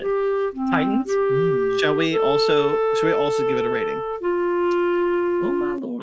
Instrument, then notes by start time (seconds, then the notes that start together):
clarinet
0.00 G4
0.53 C4
1.05 G4
2.10 A4
4.20 F4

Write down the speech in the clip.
it. Titans. Mm. Shall we also should we also give it a rating? Oh my lord.